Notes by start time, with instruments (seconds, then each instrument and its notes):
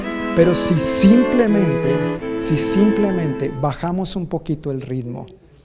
0.00 cello G#3, viola B3, violin E4 E5
0.40 violin D5
0.74 cello A3, viola C4, violin C5
1.09 viola D4, violin F#4
1.45 cello E3, viola E4, violin G#4 B4
1.83 viola D4
2.17 cello A2, viola C4, violin E4 A4